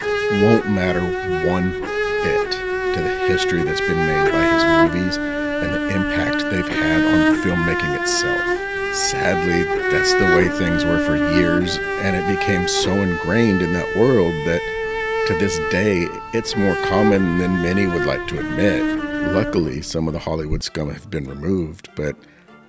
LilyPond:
\new Staff \with { instrumentName = "cello" } { \time 4/4 \tempo 4 = 98 gis'4 fis'2 gis'4 | fis'2 g'4 e'4 | d'2. dis'4 | f'2 g'2 |
fis'4 d'2 g'4~ | g'4 a'2.~ | a'2. g'4 | f'2 dis'4 d'4 | }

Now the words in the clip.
won't matter one bit to the history that's been made by his movies and the impact they've had on filmmaking itself. Sadly, that's the way things were for years, and it became so ingrained in that world that to this day it's more common than many would like to admit. Luckily, some of the Hollywood scum have been removed, but